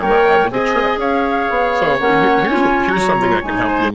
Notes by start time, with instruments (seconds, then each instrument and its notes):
0.00 bassoon A#3, clarinet A#4, oboe C#5, flute G5
0.50 bassoon C4, clarinet G#4, oboe D#5, flute G#5
0.96 bassoon C#4, oboe C#5, flute F5
1.49 bassoon B3
1.98 bassoon A#3, clarinet C#4, flute F#5
2.45 bassoon C#4, clarinet F4, flute G#5
2.91 bassoon F#3, clarinet F#4, flute A#5
3.18 clarinet F4
3.41 bassoon G#3, clarinet D#4, flute G#5
3.67 oboe C5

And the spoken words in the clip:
I'm not liable to trip. So here's, here's something that can help you in